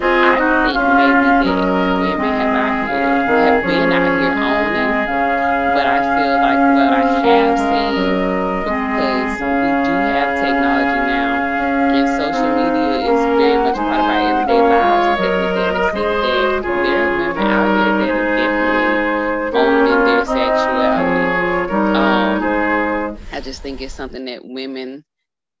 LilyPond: <<
  \new Staff \with { instrumentName = "flute" } { \time 4/4 \tempo 4 = 83 dis''4 f''4 dis''2 | f''4 cis''4 dis''4 f''4~ | f''2. dis''4~ | dis''4 f''2.~ |
f''2~ f''8 fis''8 gis''8 fis''8 | f''4 dis''2 cis''4~ | cis''4 c''2 cis''4 | dis''4 cis''2 c''4 | }
  \new Staff \with { instrumentName = "oboe" } { \time 4/4 gis'8 fis'8 f'4 ais'4 gis'4~ | gis'1~ | gis'2 ais'2 | gis'1~ |
gis'2 ais'4 c''4 | cis''4. c''16 ais'16 c''4 gis'4 | ais'4 gis'2 g'8 f'8 | dis'4 gis'4 ais'4 gis'4 | }
  \new Staff \with { instrumentName = "clarinet" } { \time 4/4 f'8 dis'8 cis'2 c'4 | cis'8 c'8 cis'4. c'8 cis'4~ | cis'1 | c'4 cis'2.~ |
cis'4 dis'4 cis'4 dis'4 | cis'8 f'8 ais'4 gis'8 fis'8 f'4 | dis'2. cis'4 | c'4. f'8 dis'2 | }
  \new Staff \with { instrumentName = "bassoon" } { \time 4/4 c'4 cis'4 fis4 gis4 | cis8 dis8 f4 gis4 cis4~ | cis4 cis'8 c'8 ais8 gis8 fis4 | gis4 cis2. |
cis'4 c'4 ais4 gis4 | ais8 gis8 fis4 gis4 cis4 | g4 gis2 ais4 | c'4 f4 g4 gis4 | }
>>